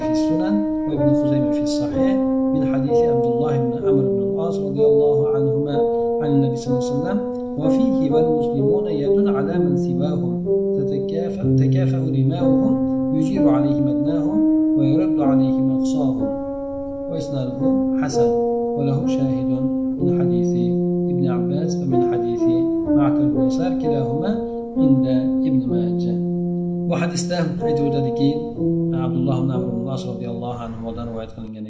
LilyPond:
\new Staff \with { instrumentName = "tuba" } { \time 4/4 \tempo 4 = 63 dis'4 d'4 c'4 ais4 | g4 a4 ais4 b4 | c'8 ais8 gis8 g8 f4 g4 | c4 c'4 d'4 dis'4 |
c'4 cis'4. c'8 ais4 | c'4 f2 f'8 e'8 | d'8 c'8 ais4 c'4 f4~ | f4 ais4 e4 fis4 | }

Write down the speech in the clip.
fi sunan va ibn huzayma fi sahih من حديث عبد الله بن عمرو بن العاص رضي الله عنهما عن النبي صلى الله عليه وسلم وفيه والمسلمون يد على من سواهم تتكافأ, تكافأ دماؤهم يجير عليهم أدناهم ويرد عليهم أقصاهم وإسناده حسن وله شاهد من حديث ابن عباس ومن حديث معكر بن يسار كلاهما عند ابن ماجه. Bu hadisda aytib o'tadiki abdulloh ibn amr ibn roziyallohu anhudan rivoyat qilingan